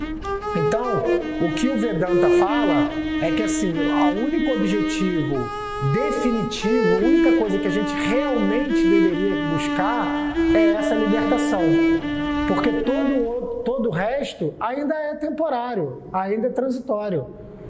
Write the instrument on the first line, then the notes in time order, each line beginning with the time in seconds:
viola
0.00 D#4
0.22 G4
0.41 G#4
0.84 G4
1.05 F4
1.20 D#4
2.07 F4
2.47 D4
2.89 D#4
3.75 D4
4.15 D#4
5.34 G#4
6.61 A4
7.01 E4
7.47 D4
8.69 E4
9.12 D4
10.34 E4
10.76 D4
11.58 E4
12.02 D4
12.84 C#4